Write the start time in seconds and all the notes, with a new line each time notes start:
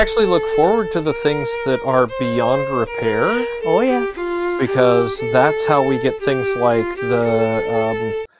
0.01 A4
1.04 A#4
2.08 C5
2.86 A#4
3.61 A4
3.88 G4
4.16 F4
4.66 G4
5.17 A4
6.19 G4
6.71 F4
6.96 G4
7.24 A4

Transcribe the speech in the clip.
actually look forward to the things that are beyond repair oh yes. because that's how we get things like the um,